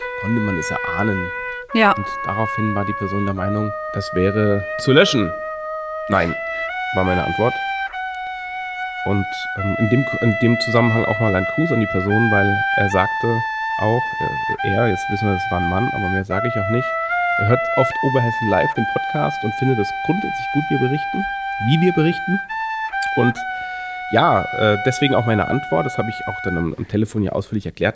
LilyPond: \new Staff \with { instrumentName = "trumpet" } { \time 4/4 \tempo 4 = 72 b'2 cis''2 | dis''2.~ dis''8 e''8 | fis''8 g''4 fis''2 e''8~ | e''2~ e''8 g''4 a''8~ |
a''4. g''2 e''8~ | e''8 f''8 e''8 a''4 g''4.~ | g''2. a''8 g''8 | fis''1 | }